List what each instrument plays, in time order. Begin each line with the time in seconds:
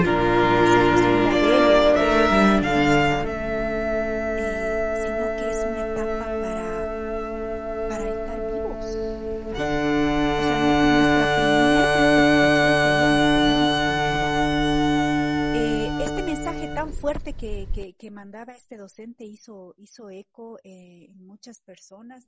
0.00 cello A#2, viola D4, violin F4 A#4
1.30 cello A#3, violin D5
1.95 cello A3, violin A#4 E5
2.29 cello G3
2.60 cello D3, violin A4 F5
3.22 cello A3, viola C#4, violin E5
9.54 cello D3, viola D4, violin F#5